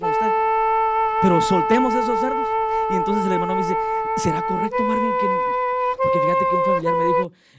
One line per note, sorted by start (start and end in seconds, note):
0.01 4.70 A4
4.70 5.96 B4
5.97 6.81 C5
6.83 7.25 B4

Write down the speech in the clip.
con usted. Pero soltemos esos cerdos. Y entonces el hermano me dice, ¿será correcto, Marvin? Que... Porque fíjate que un familiar me dijo,